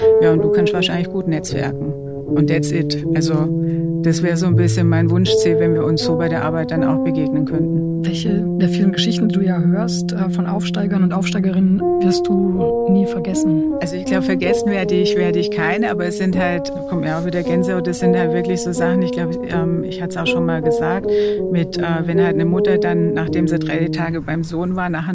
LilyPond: \new Staff \with { instrumentName = "tuba" } { \time 4/4 \tempo 4 = 80 a8 gis8 fis4 cis4 d4 | e2 a,4 a4 | b4 c'4 e4 f4~ | f2.~ f8. f'16~ |
f'8. ais4 dis'8 cis'8 c'8 ais8 gis16~ | gis4.~ gis16 cis'4. b8. | ais4 b4 fis4 b8 ais8 | gis8 fis8 f8 g8 gis4 dis4 | }